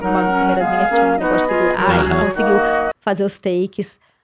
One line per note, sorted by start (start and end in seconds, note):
0.00 0.60 F#3
0.00 0.28 D#4
0.00 0.58 A#4
0.00 0.59 F#5
0.28 0.57 C#4
0.58 0.89 G#3
0.58 0.88 B3
0.58 1.17 G#4
0.58 1.18 F5
0.89 1.19 A#3
0.89 1.17 C#4
1.17 1.77 B3
1.17 1.46 D#4
1.17 1.47 F#4
1.17 1.76 D#5
1.47 1.76 F4
1.47 1.77 G#4
1.76 2.34 F#3
1.76 2.35 F#4
1.76 2.04 A#4
1.76 2.37 C#5
2.04 2.34 G#4
2.34 2.92 D#3
2.34 2.92 A#3
2.34 2.92 F#4
2.34 2.92 D#5